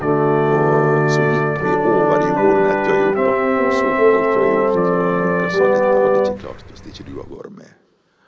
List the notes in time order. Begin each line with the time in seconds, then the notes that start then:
0.00 D3 A3 F#4 D5
1.60 F#3 D4 A4
2.35 G3 G4 B4
3.15 C4 E5
3.57 B3
3.96 A3 A4
4.34 G3
4.73 F3 D5
5.51 G3 B3 G4